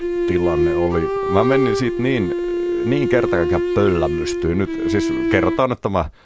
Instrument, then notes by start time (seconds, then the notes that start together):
viola
0.00 F4
0.91 G4
1.84 F4
4.66 E4